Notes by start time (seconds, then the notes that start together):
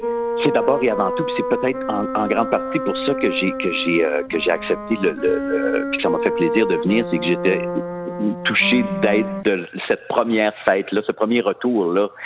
0.00 A#3
0.87 B3
1.71 C4
4.30 G#3
5.15 C#4
6.02 A#3
6.85 F3
8.59 G3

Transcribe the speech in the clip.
c'est d'abord et avant tout, puis c'est peut-être en, en grande partie pour ça que j'ai que j'ai euh, que j'ai accepté le, le, le- puis que ça m'a fait plaisir de venir, c'est que j'étais touché d'être de cette première fête là, ce premier retour là